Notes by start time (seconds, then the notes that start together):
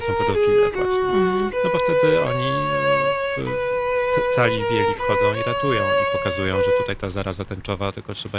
0.00 A#4
0.34 G#4
0.74 F#4
1.52 B4
2.26 C#5
3.45 B4
4.57 A#4
4.99 B4
5.34 C#5
6.51 B4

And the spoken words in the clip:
są pedofile właśnie. Mhm. No bo wtedy oni w, cali w bieli wchodzą i ratują i pokazują, że tutaj ta zaraza tęczowa, tylko trzeba